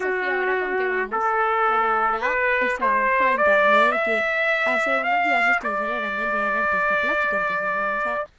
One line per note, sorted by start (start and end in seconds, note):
0.00 1.10 F#4
1.11 2.21 A4
2.21 2.77 B4
2.81 3.37 C5
3.37 3.91 D5
3.91 5.03 E5
5.03 5.59 F5
5.63 8.26 D5